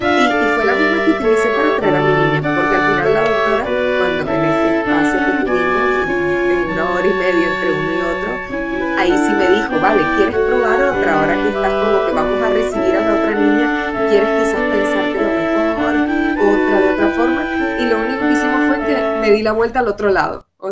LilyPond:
<<
  \new Staff \with { instrumentName = "clarinet" } { \time 4/4 \tempo 4 = 99 f''4 e''2 d''4 | fis''4 e''4 d''4 e''4 | fis''4 gis''2 a''4~ | a''2 gis''4 fis''4 |
g''4 fis''2 e''4 | d''4 e''4 fis''4 e''4 | d''4 e''4 fis''8 g''8 a''4 | g''2 fis''4 e''4 | }
  \new Staff \with { instrumentName = "oboe" } { \time 4/4 e''8 d''4. cis''4 a'4 | d''4 cis''4 b'4 a'4~ | a'4 d''4 cis''2~ | cis''2~ cis''8 b'8 a'4 |
d''4 cis''4 b'2~ | b'4 a'2.~ | a'2. b'4~ | b'4 a'2. | }
  \new Staff \with { instrumentName = "viola" } { \time 4/4 f'8 a'8 ais'4 a'8 g'8 fis'4 | a'4. g'8 fis'4 e'4 | d'8 cis'8 fis'4 f'4 fis'4~ | fis'2 e'2 |
d'8 e'8 fis'4 d'4 g'4 | fis'4 e'4 d'4 cis'4 | d'4 e'4 d'8 e'8 fis'4 | e'2 d'4 cis'4 | }
  \new Staff \with { instrumentName = "tuba" } { \time 4/4 d'4 g4 a4 d4 | d'4 a4 b4 cis'4 | d'4 b4 cis'4 fis4~ | fis2 cis'4 d'8 cis'8 |
b4 a4 g4. a8 | b4 cis'4 d'4 a4 | b4 cis'4 d'4 dis'4 | e'4 cis'4 d'4 a4 | }
>>